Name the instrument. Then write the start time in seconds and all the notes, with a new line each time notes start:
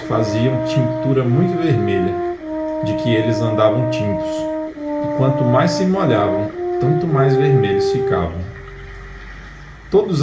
horn
0.00 D#4
1.21 F4
2.37 D#4
4.74 D4
5.92 D#4
6.51 F4
7.08 G4